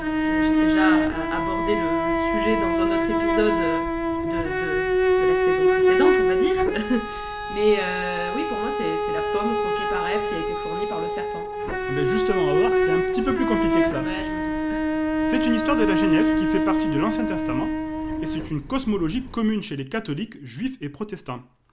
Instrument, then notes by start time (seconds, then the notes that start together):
cello
0.00 D#4
1.12 E4
4.44 F#4
6.68 G#4
11.71 F#4
13.35 E4
13.93 D#4